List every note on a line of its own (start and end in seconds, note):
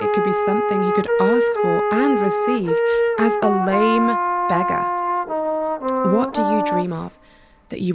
0.00 1.05 G#4
1.07 1.55 A#4
1.55 2.60 G#4
2.67 3.17 A#4
3.17 3.42 G#4
3.42 3.68 F#4
3.71 5.27 F4
5.27 5.80 D#4
5.80 6.33 C4
6.33 6.86 D4